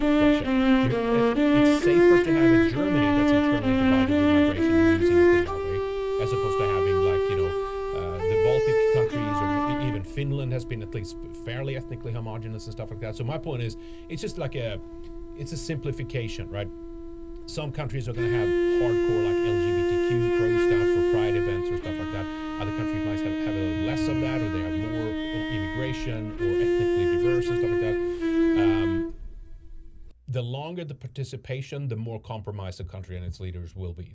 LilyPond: \new Staff \with { instrumentName = "viola" } { \time 4/4 \tempo 4 = 66 d'8 c'8 ais8 d'8 f'8 e'8 d'4 | c'8 d'8 e'8 f'8 g'2~ | g'4 a'4 d'4 e'4~ | e'1~ |
e'1 | f'1 | dis'1~ | dis'4 f'2 e'4 | }